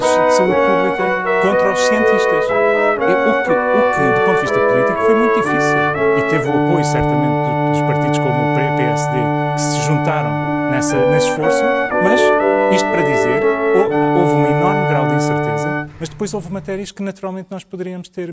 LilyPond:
<<
  \new Staff \with { instrumentName = "trumpet" } { \time 4/4 \tempo 4 = 121 fis''2~ fis''8 e''8 dis''4~ | dis''4 e''4 fis''4 d''4~ | d''2 cis''4 d''4 | e''4 fis''2.~ |
fis''1~ | fis''2 g''4 fis''4 | d''4 e''2. | fis''1 | }
  \new Staff \with { instrumentName = "horn" } { \time 4/4 b'4 cis''4 b'8 ais'8 b'4~ | b'2 cis''4 b'4 | a'4 b'4 a'2~ | a'1~ |
a'1~ | a'2 b'4 cis''4 | fis'4 b'4 a'2~ | a'1 | }
  \new Staff \with { instrumentName = "trombone" } { \time 4/4 dis'4 cis'4 fis'2~ | fis'4 e'8 dis'8 cis'4 fis'4~ | fis'4 e'2 fis'4 | cis'4 d'2.~ |
d'1~ | d'2. cis'4 | d'2. cis'4 | d'1 | }
  \new Staff \with { instrumentName = "tuba" } { \time 4/4 b4 ais4 fis4 b4 | a4 gis4 ais4 b4 | fis4 gis4 a4 d4 | a4 d2.~ |
d1~ | d4 d'4 b4 ais4 | b8 a8 g4 fis8 g8 a4 | d1 | }
>>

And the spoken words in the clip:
de Saúde Pública, contra os cientistas. E o, que, o que, do ponto de vista político, foi muito difícil. E teve o apoio, certamente, dos partidos como o PSD, que se juntaram nessa, nesse esforço, mas isto para dizer, houve um enorme grau de incerteza, mas depois houve matérias que naturalmente nós poderíamos ter